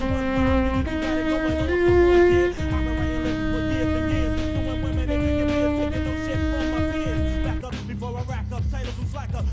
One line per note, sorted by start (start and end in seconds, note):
0.00 0.85 C4
0.85 1.68 D#4
1.68 2.52 F4
2.57 5.06 D#4
5.06 5.90 D4
5.90 7.59 D#4